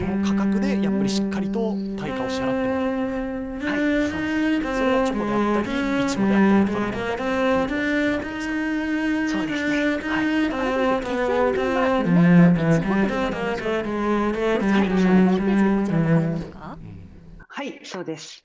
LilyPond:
\new Staff \with { instrumentName = "cello" } { \time 4/4 \tempo 4 = 117 g1 | c'2. d'4 | dis'4 c'4 gis4 cis'4 | g4 gis8 ais8 c'4 d'4 |
dis'2~ dis'8 d'4 dis'8~ | dis'8 c'4 b4 c'4 f8~ | f8 e8 g8 c'8 ais8 a8 gis4 | a8 g8 fis4 g4 e4 | }